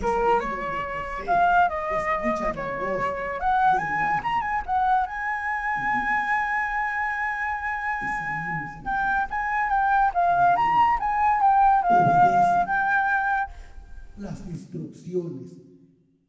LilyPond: \new Staff \with { instrumentName = "flute" } { \time 4/4 \tempo 4 = 142 ais'4 cis''2 f''4 | dis''2 cis''2 | fis''4 gis''4 ais''8 gis''8 fis''4 | gis''1~ |
gis''1~ | gis''4 g''4 gis''4 g''4 | f''4 ais''4 gis''4 g''4 | f''2 g''2 | }